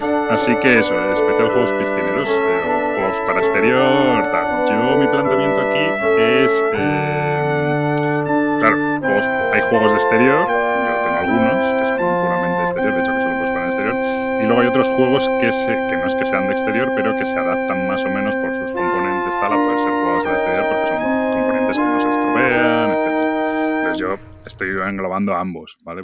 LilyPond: <<
  \new Staff \with { instrumentName = "trumpet" } { \time 4/4 \tempo 4 = 80 fis''2 e''2~ | e''4 fis''2 e''4~ | e''4 fis''2 a''4 | g''4 a''4 g''2 |
a''4 g''2.~ | g''1~ | g''4 a''4 ais''4 g''4 | gis''2 g''2 | }
  \new Staff \with { instrumentName = "horn" } { \time 4/4 a'4 b'2 a'4~ | a'2 b'2 | a'1 | c''2 d''4 c''4~ |
c''1~ | c''1~ | c''2 ais'2 | c''4 ais'2. | }
  \new Staff \with { instrumentName = "trombone" } { \time 4/4 d'2. cis'8 d'8 | e'8 cis'8 d'2. | cis'4 d'2. | e'4 f'2 e'4 |
f'4 e'2.~ | e'1~ | e'4 f'2 dis'4~ | dis'4 f'4 dis'2 | }
  \new Staff \with { instrumentName = "tuba" } { \time 4/4 d'8 cis'8 b8 a8 g4 a8 b8 | cis'8 a8 d'8 cis'8 b8 a8 g4 | a4 d2 d'4 | c'8 ais8 a4 ais4 c'4 |
f4 c'2.~ | c'1~ | c'4 f'4 d'4 cis'4 | c'4 d'4 dis'2 | }
>>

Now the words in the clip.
Así que eso, especial juegos piscineros eh, o juegos para exterior, tal. Yo mi planteamiento aquí es, eh, claro, juegos, hay juegos de exterior, yo tengo algunos que son puramente exterior, de hecho que solo puedes jugar en exterior, y luego hay otros juegos que, se- que no es que sean de exterior, pero que se adaptan más o menos por sus componentes tal a poder ser jugados al exterior porque son componentes que no se estropean, etcétera. Entonces yo estoy englobando a ambos, ¿vale?